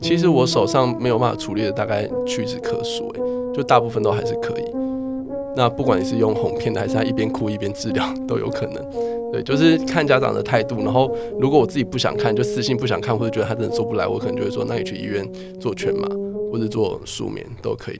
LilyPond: \new Staff \with { instrumentName = "tuba" } { \time 4/4 \tempo 4 = 114 e4 e'4 dis'4 cis'4 | b4 ais4 b4 ais8 gis8 | ais4 c'4 cis'4 c'4 | ais4 c'4 cis'4 c'4 |
cis'4 ais4 c'4 gis4 | cis'8 c'8 ais8 gis8 fis4 gis4~ | gis4 cis'4 ais4 b4 | fis2 g4 gis4 | }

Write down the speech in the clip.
其实我手上没有办法处理的大概屈指可数，哎，就大部分都还是可以。那不管你是用哄骗的，还是他一边哭一边治疗， 都有可能。对，就是看家长的态度。然后，如果我自己不想看，就私信不想看，或者觉得他真的做不来，我可能就会说，那你去医院做全麻或者做舒眠都可以。